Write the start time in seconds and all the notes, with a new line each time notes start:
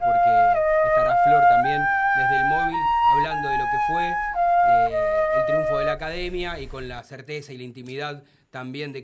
0.00 F5
0.54 D#5
1.08 F5
1.62 G5
2.71 A#5
3.29 G#5
4.34 F5
4.89 D#5